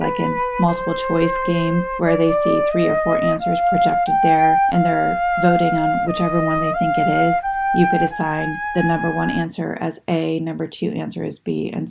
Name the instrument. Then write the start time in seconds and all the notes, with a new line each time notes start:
flute
0.00 B4
0.67 C5
2.04 D5
2.70 D#5
3.39 F5
4.05 G5
4.72 F5
6.07 D#5
6.73 F5
7.42 G5
8.10 G#5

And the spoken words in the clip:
like a multiple choice game where they see three or four answers projected there and they're voting on whichever one they think it is. You could assign the number one answer as A, number two answer as B, and